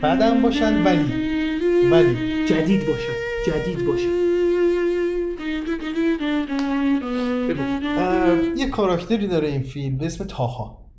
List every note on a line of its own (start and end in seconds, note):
0.00 0.53 C4
0.53 1.07 D4
1.08 1.60 D#4
1.60 2.14 F4
2.14 2.68 D#4
2.68 3.75 A#4
3.75 5.37 F4
5.38 5.65 D#4
5.66 5.80 E4
5.80 5.94 D#4
5.94 6.19 E4
6.19 6.46 D4
6.48 7.01 C#4
7.01 7.55 B3
7.56 7.81 C#4
7.81 8.08 D4
8.09 8.63 E4